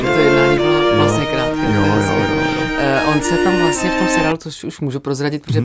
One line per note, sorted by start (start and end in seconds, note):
0.00 0.56 A3
0.00 1.14 F4
0.00 0.56 C5
0.00 0.58 F5
0.58 1.14 A#3
0.58 3.76 A#4
0.58 1.10 D5
1.10 2.66 D#3
1.10 3.22 D#4
1.10 1.52 D#5
1.55 2.93 G5
2.66 3.20 D#4
2.93 3.21 G#5
3.20 3.73 D4
3.20 3.76 F4
3.20 3.77 A#5
3.73 4.29 C4
3.73 4.32 D#4
3.73 4.32 D#5
3.73 4.32 A5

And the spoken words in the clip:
tak to jednání bylo vlastně jo, krátké. Jo, jo, jo, jo. Uh, on se tam vlastně v tom seriálu, to už můžu prozradit, protože mm-hmm.